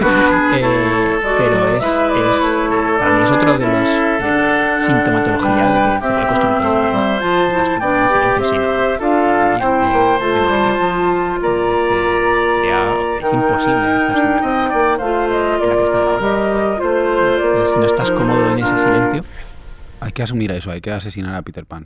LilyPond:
<<
  \new Staff \with { instrumentName = "flute" } { \time 4/4 \tempo 4 = 100 b'4 cis''4 d''4 e''8 d''8 | cis''4 d''4 e''4 fis''4~ | fis''4 g''4 e''2 | a''4 g''4 e''4 f''4 |
g''4 a''2 ais''4~ | ais''2 g''2~ | g''4 f''8 dis''8 d''4 dis''4 | c''4 d''4 c''4 ais'4 | }
  \new Staff \with { instrumentName = "oboe" } { \time 4/4 fis'8 gis'8 a'2 b'4~ | b'8 a'4 gis'8 a'2~ | a'4 b'4 g'4 c''4~ | c''4 d''4 c''4 a'4 |
c''2. d''4~ | d''2 ais'2 | dis''8 d''8 c''4 ais'2 | c''4. ais'4 a'8 f'4 | }
  \new Staff \with { instrumentName = "clarinet" } { \time 4/4 d'4 e'4 fis'4 e'4~ | e'4 d'4 e'4 d'4~ | d'2 c'2 | f'8 e'8 d'8 g'4. f'4 |
e'4 f'2.~ | f'2 dis'2~ | dis'4 f'2 g'4 | f'2 dis'4 d'4 | }
  \new Staff \with { instrumentName = "bassoon" } { \time 4/4 b4 a4 gis8 fis8 gis4 | a4 b4 cis'4 d'4 | d4 g4 c'8 b8 a8 g8 | f4 b4 c'4 d'4 |
c'8 ais8 a8 g8 f4 ais4~ | ais2 dis4 dis'8 d'8 | c'8 ais8 a4 ais4 g4 | a4 ais4 f4 ais,4 | }
>>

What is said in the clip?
Eh, pero es, es eh, para mí es otro de los eh, sintomatología de que se puede construir con esa persona, que estás cómodo en el silencio, si no, pf, madre mía, eh, me moriría. Entonces eh, sería es imposible estar siempre eh, eh, en la cresta de la ola, no se puede. Entonces si no estás cómodo en ese silencio, Hay que asumir eso, hay que asesinar a Peter Pan.